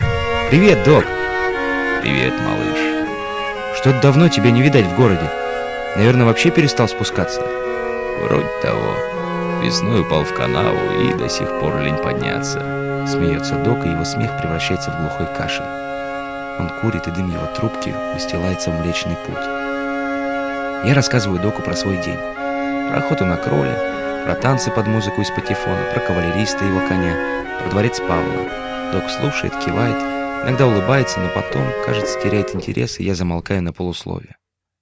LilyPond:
<<
  \new Staff \with { instrumentName = "trumpet" } { \time 4/4 \tempo 4 = 59 f''4 fis''4 gis''4. fis''8 | f''2 fis''4 dis''4~ | dis''4 cis''2 dis''4 | f''1~ |
f''4 dis''2 f''4~ | f''4 dis''4 f''4 fis''4 | a''4 gis''2 fis''4~ | fis''4 f''4 dis''2 | }
  \new Staff \with { instrumentName = "violin" } { \time 4/4 cis''8 c''8 ais'4 dis''4 cis''8 c''8 | cis''2. b'4~ | b'2 ais'4 gis'4~ | gis'2 cis''2~ |
cis''4 dis''2 cis''4~ | cis''4 dis''4 cis''2~ | cis''4 d''4 cis''8 b'8 ais'4 | dis''4 cis''2 c''4 | }
  \new Staff \with { instrumentName = "cello" } { \time 4/4 ais'8 gis'8 fis'8 f'8 dis'4 gis'4~ | gis'2 fis'2 | gis'2 fis'4 c'4 | cis'2 gis'2~ |
gis'1~ | gis'2. cis'4 | fis'2 f'4 fis'4 | gis'2 ais'4 gis'8 fis'8 | }
  \new Staff \with { instrumentName = "double bass" } { \time 4/4 ais4 dis'8 cis'8 c'8 ais8 gis4 | cis'4 b4 ais4 b8 ais8 | gis8 fis8 f4 fis4. gis8 | cis2. cis'4~ |
cis'4 c'2 cis'4~ | cis'4 c'4 cis'4 ais8 gis8 | fis4 b4 cis'4 dis'8 cis'8 | c'4 cis'4 fis4 gis4 | }
>>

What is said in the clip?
«Привет, док!» «Привет, малыш!» «Что-то давно тебя не видать в городе. Наверное, вообще перестал спускаться?» «Вроде того. Весной упал в канаву и до сих пор лень подняться». Смеется док, и его смех превращается в глухой кашель. Он курит, и дым его трубки устилается в Млечный Путь. Я рассказываю доку про свой день. Про охоту на кроля, про танцы под музыку из патефона, про кавалериста и его коня, про дворец Павла. Док слушает, кивает, иногда улыбается, но потом, кажется, теряет интерес, и я замолкаю на полусловие.